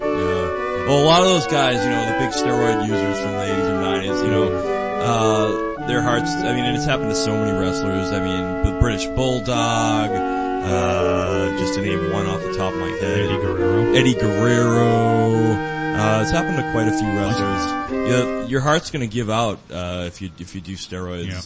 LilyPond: <<
  \new Staff \with { instrumentName = "flute" } { \time 4/4 \tempo 4 = 104 d''2 fis''4 g''4 | fis''4 e''2 d''4~ | d''4 cis''4 fis''2 | e''1~ |
e''8 fis''2 d''4 b'8~ | b'8 cis''2 b'4 ais'8~ | ais'8 dis''4 f''4 g''4.~ | g''2. dis''4 | }
  \new Staff \with { instrumentName = "viola" } { \time 4/4 a'4 b'4 cis''4 b'4 | a'4 b'4 a'8 g'8 fis'4 | b'4 a'2.~ | a'1~ |
a'4. fis'2 b'8~ | b'4. ais'4. gis'16 fis'16 f'8~ | f'8 ais'4 b'8 ais'2~ | ais'4. c''8 d''4 c''4 | }
  \new Staff \with { instrumentName = "clarinet" } { \time 4/4 fis'2~ fis'8 e'8 d'8 e'8 | fis'8 e'8 d'8 cis'16 b16 cis'4 d'8. cis'16 | b4 e'4 d'2 | cis'1~ |
cis'8 d'4 cis'4 b8 cis'8 d'8~ | d'8 g'4 fis'8 e'8 dis'8 f'16 dis'16 d'8~ | d'8 dis'4. d'8 dis'4.~ | dis'2 d'4 g'4 | }
  \new Staff \with { instrumentName = "tuba" } { \time 4/4 d'8 cis'8 b4 ais4 b8 cis'8 | d'4 g4 a4 b8 a8 | g8 gis8 a4 d8 e8 fis8 d8 | a1~ |
a8 d'4 ais4 b8 a8 g8 | fis8 e4 fis4 gis4 ais8 | gis8 g4 gis8 ais8 dis4.~ | dis4 dis'4 b4 c'4 | }
>>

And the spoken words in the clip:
yeah. But, well, a uh, lot of those guys, you know, the big steroid users from the 80s and 90s, you know, Mm-hmm. uh, their hearts, I mean, and it's happened to so many wrestlers. I mean, the British Bulldog, uh, just to name one off the top of my head. Eddie Guerrero. Eddie Guerrero. Uh, it's happened to quite a few wrestlers. Yeah, your heart's gonna give out, uh, if you, if you do steroids Yeah.